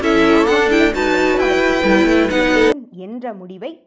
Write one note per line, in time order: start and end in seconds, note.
0.00 0.45 C#4
0.00 0.48 E4
0.00 0.92 A4
0.00 0.46 E5
0.46 0.94 D4
0.46 0.70 D4
0.46 0.69 F#5
0.70 0.91 E4
0.70 0.93 G5
0.91 1.37 D#4
0.91 1.82 F#4
0.91 2.53 B4
0.91 1.39 A5
1.37 1.82 E4
1.37 2.29 G5
1.83 2.05 G3
1.83 2.29 E4
2.05 2.28 A3
2.29 2.72 B3
2.29 2.72 D#4
2.29 2.72 F#5
2.53 2.72 A4